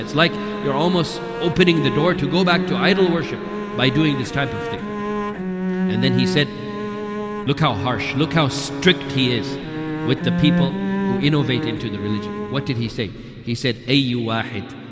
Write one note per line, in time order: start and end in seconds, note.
0.00 1.06 G#3
1.06 1.56 A#3
1.56 2.09 G#3
2.14 3.18 F#3
3.18 4.25 G#3
4.25 4.79 A#3
4.79 5.33 G#3
5.37 6.40 F#3
6.40 7.47 G#3
7.48 9.62 C#3
9.62 10.16 D#3
10.19 10.69 F3
10.69 11.23 G3
11.25 11.76 D#3
11.76 12.83 G#3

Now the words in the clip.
It's like you're almost opening the door to go back to idol worship by doing this type of thing. And then he said, look how harsh, look how strict he is with the people who innovate into the religion. What did he say? he said أي واحد